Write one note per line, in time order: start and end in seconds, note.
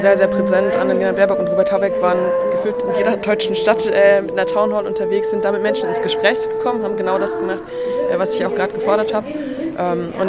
0.00 1.05 C5
1.10 1.86 D5
1.86 2.65 C5
2.65 3.18 B4
3.18 4.24 A4
4.25 4.77 B4
4.77 7.66 A4
7.67 8.20 B4
8.20 8.45 A4
8.45 8.71 G#4
8.71 9.23 A4